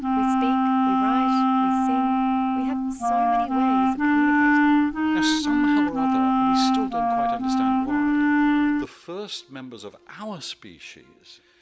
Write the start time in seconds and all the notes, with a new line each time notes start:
0.00 C4
2.98 A#3
3.46 C4
3.96 D4
4.92 D#4
5.41 D4
5.92 C4
6.89 A#3
7.38 C4
7.86 D4